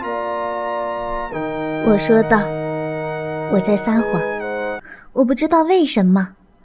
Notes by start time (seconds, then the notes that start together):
0.00 A#3 F4 D5 A#5
1.31 D#3 D#4 A#4 G5
2.21 F#5
3.49 F#3
3.92 G#3 B4 G#5
4.40 C5 F#5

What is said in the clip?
我说道：“我在撒谎，我不知道为什么，